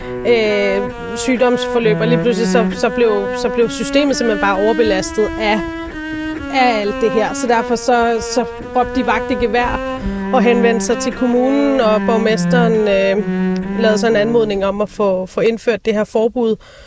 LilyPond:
\new Staff \with { instrumentName = "cello" } { \time 4/4 \tempo 4 = 132 b,4 b4 ais4 b4 | e4 fis4 b2 | cis'4 d'4 dis'4 e'4~ | e'4 dis'4 cis'4 c'4 |
cis'8 b8 ais2 b4~ | b4 c'4 g2 | c'8 ais8 a4 g4 f4 | ais4 fis4 g4 d4 | }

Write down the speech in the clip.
øh, sygdomsforløb, og lige pludselig så, så, blev, så blev systemet simpelthen bare overbelastet af, af alt det her. Så derfor så, så råbte de vagt i gevær og henvendte sig til kommunen, og borgmesteren øh, lavede så en anmodning om at få, få indført det her forbud,